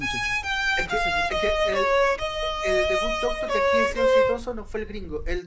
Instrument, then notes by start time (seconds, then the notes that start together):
violin
0.00 G#5
0.43 G5
0.89 F5
1.30 D#5
1.74 C#5
2.18 D#5
3.48 C#5
3.95 C5